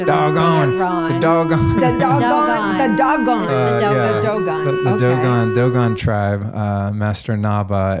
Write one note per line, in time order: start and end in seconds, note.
0.00 0.86 F#4
0.86 2.58 E4
2.58 3.43 D#4
3.45 4.31 G#4
4.32 6.00 F#4